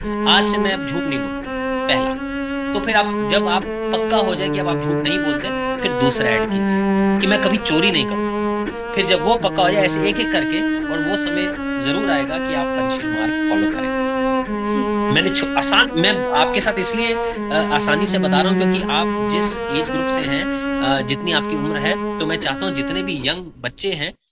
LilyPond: \new Staff \with { instrumentName = "cello" } { \time 4/4 \tempo 4 = 83 gis4 cis'4 c'4 cis'4 | gis4 a4 d4 d'8 c'8 | b8 a8 g4 c'8 ais8 gis4 | ais4 dis4 dis'4 d'4 |
cis'4 c'4 dis'4 c'4 | gis4 cis'4 b4 ais4 | gis4 fis4 gis4 ais8 c'8 | cis'4 gis2 cis'4 | }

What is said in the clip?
आज से मैं अब झूठ नहीं बोलूँगी पहला। तो फिर आप जब आप पक्का हो जाए कि अब आप झूठ नहीं बोलते फिर दूसरा ऐड कीजिए कि मैं कभी चोरी नहीं करूँगी। फिर जब वो पक्का हो जाए ऐसे एक एक करके और वो समय ज़रूर आएगा कि आप पंचशील मार्ग फॉलो करेंगे। जी। मैंने आसान मैं आपके साथ इसलिए आसानी से बता रहा हूँ क्योंकि आप जिस एज ग्रुप से हैं जितनी आपकी उम्र है तो मैं चाहता हूँ जितने भी यंग बच्चे हैं